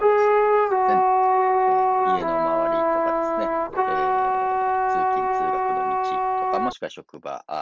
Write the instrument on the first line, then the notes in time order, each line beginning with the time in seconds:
trombone
0.00 G#4
0.70 F#4
2.20 E4
3.76 F#4